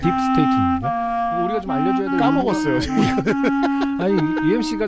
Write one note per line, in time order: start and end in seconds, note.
0.02 0.81 C4
0.81 1.62 A#3
1.66 2.02 C4
2.02 2.43 C#4
2.45 2.84 D#4
2.84 3.24 C4
3.24 4.04 C#4
4.04 4.85 D#4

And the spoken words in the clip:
deep state는요 이거 우리가 좀 알려줘야 될 까먹었어요. 의무가- 아니 UMC가